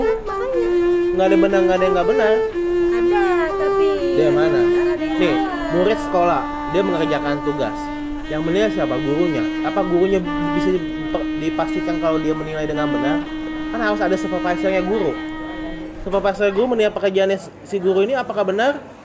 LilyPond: \new Staff \with { instrumentName = "viola" } { \time 4/4 \tempo 4 = 120 a'8 g'8 f'4. e'8 f'8 g'8 | a'4 f'2 g'4 | f'2 dis'4 d'4~ | d'1~ |
d'8 dis'2.~ dis'8~ | dis'8 d'4 dis'2~ dis'8~ | dis'4. d'4 dis'4.~ | dis'1 | }